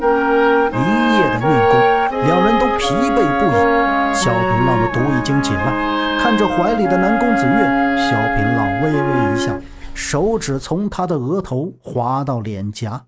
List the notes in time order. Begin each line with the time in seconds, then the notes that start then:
0.00 A#3 C#4 A#4 G5
0.68 G#3 D#4 C5 G#5
1.39 A#3 A#4 C#5 G5
2.09 C4 G#4 D#5 G#5
2.79 C#4 C#5 F5
3.49 A#3 C#4
3.85 G#3
4.19 F#3 F#4 A#5
4.54 F4
4.88 G#3 D#4 G#5
5.24 C#4
5.57 D#4 C5
6.48 F5
6.80 C#3 C#4 G#4
8.89 C#4 F4 G#5